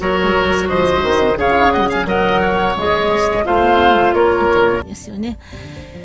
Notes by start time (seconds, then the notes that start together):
0.00 F#3 F#4 A#4 C#5
0.67 F3 C5 D#5
1.03 D#3
1.35 C#3 G#4 C#5 F5
1.71 D#5 F#5
1.88 F5 G#5
2.05 F#3 A#4 D#5 F#5
2.41 C#5
2.76 G#3 G#4 D#5
3.44 A3 F4 C5 F5
4.13 A#3 A#4 C#5